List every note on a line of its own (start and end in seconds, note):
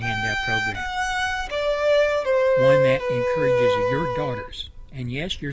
0.00 0.74 G5
0.74 1.49 F#5
1.50 2.24 D5
2.24 2.99 C5
2.99 4.49 B4